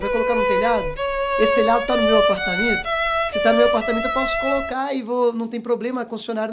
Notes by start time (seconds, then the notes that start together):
0.01 B4
0.96 C#5
1.88 D5
2.36 F#5
2.84 E5
3.32 D5
3.80 E5